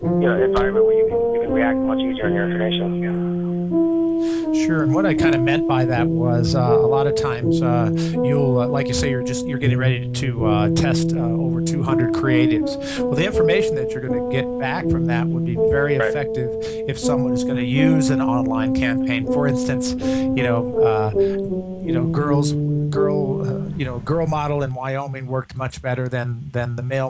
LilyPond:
\new Staff \with { instrumentName = "tuba" } { \time 4/4 \tempo 4 = 81 f8 g8 a8 ais8 c'4 f4~ | f4 e'4 dis'4 e'4 | e4 a4 e4 b4~ | b4 b,4 e2 |
e'8 dis'8 cis'8 b8 a4 b4 | e4 a2 b4 | c'2 b4 c'8 b8 | a8 g8 fis8 e8 d4 g4 | }